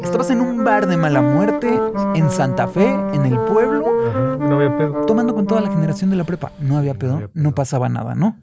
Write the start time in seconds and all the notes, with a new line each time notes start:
0.00 F3
0.55 C4
1.09 D4
1.62 A3
1.93 G3
2.18 F#3
2.74 G3
3.29 A3
3.83 A#3
4.12 C4
4.38 D4
4.90 D3
5.45 G3